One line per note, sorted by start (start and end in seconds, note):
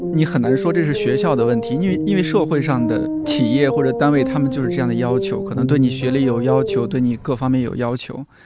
0.00 0.42 F3
0.42 0.88 G3
0.91 1.37 G#3
1.38 1.84 A#3
1.87 2.76 D#3
2.76 3.22 D#4
3.23 3.67 D4
3.67 4.13 A#3
4.15 4.61 C4
4.62 5.07 F3
5.07 5.53 G3
5.54 6.00 C3
6.01 6.21 C4
6.21 6.44 B3
6.45 6.67 A3
6.67 6.90 G3